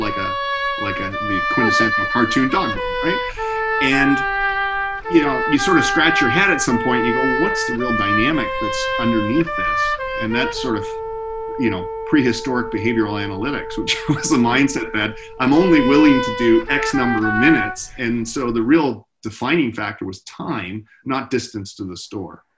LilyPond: \new Staff \with { instrumentName = "oboe" } { \time 4/4 \tempo 4 = 108 cis''2 d''2~ | d''8 cis''8 b'4 a'4 g'4~ | g'4 a'4 g'2 | a'2 d''4 c''4~ |
c''4 d''4 c''8 ais'8 a'4~ | a'1~ | a'1 | b'2 a'8 g'8 fis'4 | }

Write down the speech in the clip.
like a, like a, the quintessential cartoon dog bone, right? And, you know, you sort of scratch your head at some point and you go, what's the real dynamic that's underneath this? And that sort of, you know, prehistoric behavioral analytics, which was the mindset that I'm only willing to do X number of minutes. And so the real defining factor was time, not distance to the store.